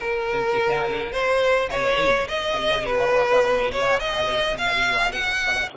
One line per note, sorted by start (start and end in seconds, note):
0.00 1.12 A#4
1.12 1.69 C5
1.70 2.27 C#5
2.28 2.85 D#5
2.85 3.71 B4
3.72 3.99 C#5
3.99 4.56 D#5
4.58 5.12 F5
5.12 5.69 F#5